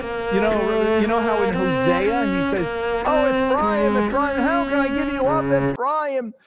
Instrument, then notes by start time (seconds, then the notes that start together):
cello
0.00 A#3
0.53 A3
1.04 A#3
1.53 C4
2.05 C#4
2.56 A#3
3.05 C4
3.60 G#3
4.10 C#4
5.24 C#3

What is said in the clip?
You know, you know how in Hosea he says, Oh, Ephraim, Ephraim, how can I give you up, Ephraim?